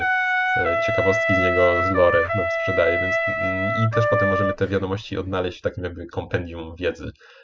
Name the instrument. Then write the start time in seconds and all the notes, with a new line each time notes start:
trumpet
0.00 F#5
0.65 E5
1.94 D5
2.28 E5
3.92 D5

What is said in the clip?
e, ciekawostki z niego, z lore nam sprzedaje, więc mm, i też potem możemy te wiadomości odnaleźć w takim jakby kompendium wiedzy,